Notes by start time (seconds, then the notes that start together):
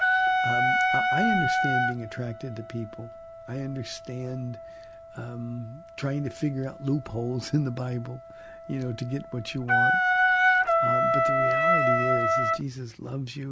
0.00 F#5
1.94 E5
9.68 F#5
10.66 E5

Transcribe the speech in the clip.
Um, I, I understand being attracted to people. I understand um, trying to figure out loopholes in the Bible, you know, to get what you want. Um, but the reality is, is Jesus loves you.